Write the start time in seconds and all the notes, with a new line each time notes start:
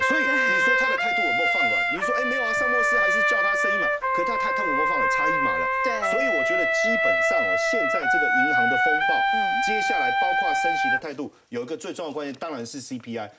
0.00 C5
0.97 F5
2.00 D5
4.02 C5
6.01 E5
8.01 F#5
9.00 G5